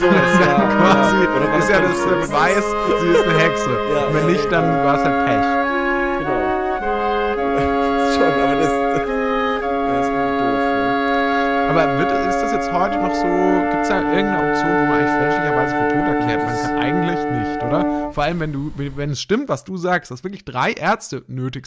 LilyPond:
<<
  \new Staff \with { instrumentName = "flute" } { \time 4/4 \tempo 4 = 106 c''4 dis''4 c''4 cis''4 | dis''1 | f''2 gis''4 fis''4~ | fis''4 f''2. |
gis''4 f''2.~ | f''1~ | f''8. fis''2.~ fis''16~ | fis''1 | }
  \new Staff \with { instrumentName = "oboe" } { \time 4/4 gis'4 ais'4. gis'4 ais'8 | c''1 | cis''1 | c''4 cis''2. |
dis''4 cis''2.~ | cis''2. a'4~ | a'1~ | a'1 | }
  \new Staff \with { instrumentName = "clarinet" } { \time 4/4 f'4 dis'2 f'4 | gis'1~ | gis'2 f'4 fis'4 | gis'1~ |
gis'1~ | gis'2.~ gis'8. d'16~ | d'1~ | d'1 | }
  \new Staff \with { instrumentName = "bassoon" } { \time 4/4 f4 g4 gis4 cis4 | gis1 | cis'2. dis'4 | gis4 cis'2. |
c'4 cis'2.~ | cis'2~ cis'8. d'4~ d'16~ | d'8. d2.~ d16~ | d2. d'4 | }
>>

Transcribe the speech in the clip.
sowas, dann ja, quasi ja. Oder war ist das ja das der? Beweis, sie ist eine Hexe. Ja, wenn ja, nicht, dann genau. war es halt Pech. Genau. Schon, aber das, das, ja, ist irgendwie doof, ne? Aber wird, ist das jetzt heute noch so, gibt es da irgendeine Option, wo man eigentlich fälschlicherweise für tot erklärt Ja, werden das- kann? Eigentlich nicht, oder? Vor allem, wenn du, wenn es stimmt, was du sagst, dass wirklich drei Ärzte nötig